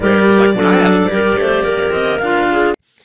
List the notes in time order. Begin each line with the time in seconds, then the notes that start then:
0.00 G3 G4 A#4 D5
0.53 F#3 D4 A4
1.10 G3 G4 A#4
1.37 A3 C5
1.63 A#3 A#4
1.90 C4 D#5
2.18 D4 F4 F5
2.51 G#4